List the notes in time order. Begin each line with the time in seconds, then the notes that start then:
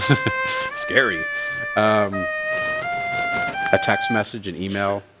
0.00 C5
0.70 D5
2.11 D#5
2.81 F5
3.53 G5